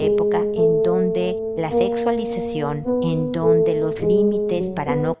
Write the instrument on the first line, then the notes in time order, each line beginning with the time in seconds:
tuba
0.00 G#3
0.55 A3
1.70 A#3
2.85 B3
3.41 A3
4.00 G#3
4.58 F#3
4.86 B3